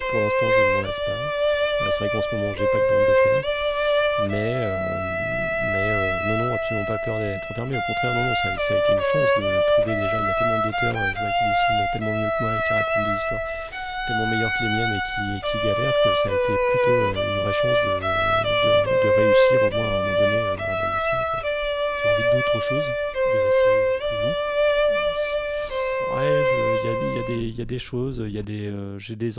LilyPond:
\new Staff \with { instrumentName = "violin" } { \time 4/4 \tempo 4 = 70 c''4 d''2 c''4 | d''4 e''2.~ | e''4 f''4 d''8 cis''8 d''8 e''8~ | e''8 f''16 g''16 f''4 e''2 |
fis''2 d''4 b'4 | d''4 e''8 d''8 c''4 d''4 | e''4 d''2 c''4 | d''2 c''2 | }